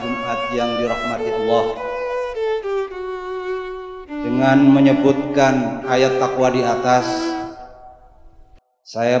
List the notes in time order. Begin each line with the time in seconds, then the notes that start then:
0.00 C#5
0.57 D5
0.87 E5
1.17 A4
1.76 B4
2.34 A4
2.62 G4
2.90 F#4
4.06 D4
5.81 G4
6.39 F#4
6.97 E4